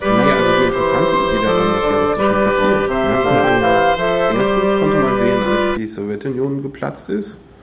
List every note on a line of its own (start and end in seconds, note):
0.00 0.36 G3
0.00 1.44 G4
0.00 0.72 B4
0.00 0.71 D5
0.36 0.72 F3
0.72 1.45 E3
0.72 2.16 C5
0.72 1.44 C5
1.44 1.81 F3
1.44 2.16 A4
1.44 2.89 D5
1.81 2.17 D3
2.17 2.53 G3
2.17 3.98 G4
2.17 2.89 B4
2.57 2.86 G2
2.86 3.23 C3
2.86 5.06 C5
2.86 3.25 E5
3.23 3.59 D3
3.23 3.42 F5
3.42 3.60 G5
3.61 3.96 E3
3.61 3.97 F5
3.96 4.32 F3
3.96 4.34 A4
3.96 4.33 E5
4.32 5.77 G3
4.32 5.42 G4
4.32 5.77 D5
5.06 5.77 B4
5.42 5.77 F4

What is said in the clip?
Naja, also die interessante Idee daran ist ja, dass es schon passiert. Ja, man ja. kann ja, erstens konnte man sehen, als die Sowjetunion geplatzt ist,